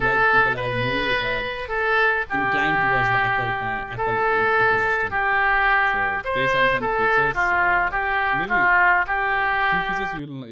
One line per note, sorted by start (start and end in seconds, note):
0.00 0.56 A4
0.56 1.68 B4
1.68 2.24 A4
2.29 3.97 G4
3.97 5.10 A4
5.10 6.23 G4
6.24 6.81 C5
6.81 7.34 A4
7.34 7.90 F4
7.90 8.47 G4
8.49 9.05 F4
9.06 10.19 G4